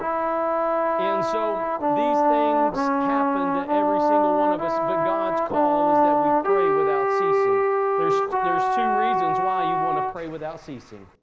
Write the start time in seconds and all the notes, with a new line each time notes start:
0.00 E4
1.80 D4
2.74 C#4
3.66 D4
4.58 E4
5.53 D4
6.44 G4
8.31 F#4